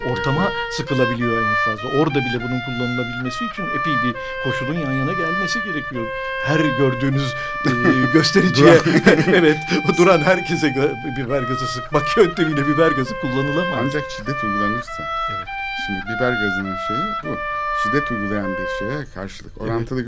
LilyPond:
\new Staff \with { instrumentName = "oboe" } { \time 4/4 \tempo 4 = 101 ais'4. c''8 d''4 dis''8 g''8 | f''4. dis''8 d''4 c''4 | d''2 c''2 | d''2. g''4~ |
g''2. dis''4 | d''8 dis''16 f''16 d''4 c''2 | d''4 e''4 g''4 f''4 | e''4 d''2 c''4 | }